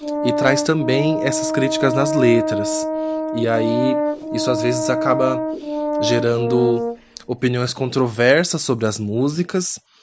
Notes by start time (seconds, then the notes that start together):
0.00 D4
0.69 D#4
3.48 D4
4.20 D#4
5.60 D4
6.27 A#3